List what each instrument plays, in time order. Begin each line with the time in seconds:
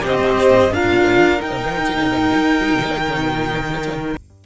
0.00 cello C4, viola G4, violin C5 D#5
0.70 cello D4, viola F4, violin A#4 F5
1.38 viola D#4, cello D#4, violin G5
2.78 cello D#3